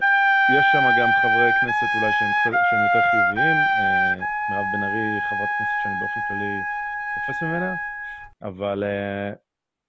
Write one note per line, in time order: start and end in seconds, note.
0.00 1.67 G5
1.67 2.50 G#5
2.52 3.35 F5
3.35 4.18 G5
4.18 8.33 G#5